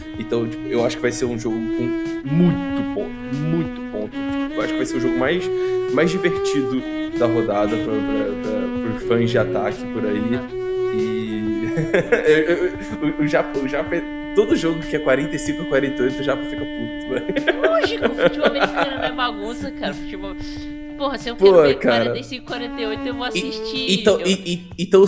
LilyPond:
\new Staff \with { instrumentName = "viola" } { \time 4/4 \tempo 4 = 80 dis'2 e'4 cis'4 | b4. cis'8 dis'8 e'8 fis'4 | g'4 dis'8 e'8 dis'8 cis'8 b4 | fis4 b4 fis'4 e'4 |
d'1~ | d'1~ | d'1~ | d'2 cis'4 a4 | }